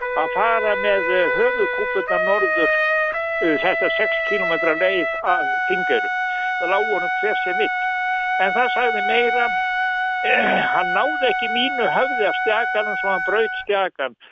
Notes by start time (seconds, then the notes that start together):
0.00 B4
2.07 D#5
3.13 E5
5.25 F#5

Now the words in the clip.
að fara með höfuðkúpuna norður uh, þetta 6 km leið að þingurum. Það lág honum hver sem vill. En það sagði meira, eh, hann náði ekki mínu höfði af stjaganum svo hann braut stjagan,